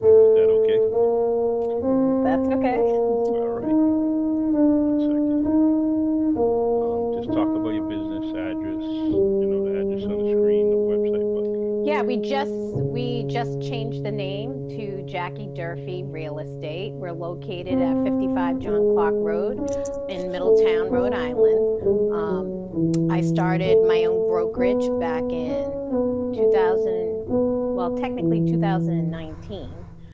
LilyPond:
\new Staff \with { instrumentName = "tuba" } { \time 4/4 \tempo 4 = 66 a4 ais4 c'4 ais4 | dis'4 d'4 dis'4 ais4 | dis'2 g4 gis4~ | gis2 cis2~ |
cis2.~ cis8 c'8~ | c'8 gis4 cis'4 a8 b8 a8 | gis8 fis8 e4 a4 b4 | cis'8 b8 a4 b4 e4 | }